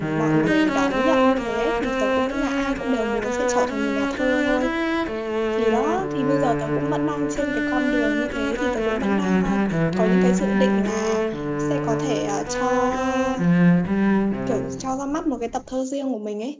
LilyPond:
\new Staff \with { instrumentName = "cello" } { \time 4/4 \tempo 4 = 130 dis4 dis'8 cis'8 c'4 ais4 | c'4 cis'4 ais4 b4 | cis'4 d'4 e'4 a4~ | a4 d2. |
d'2 cis'8 b8 a8 g8 | fis8 g8 e8 fis4 g4 a8~ | a8 d2~ d8 b4 | c'4 f4 g4 c4 | }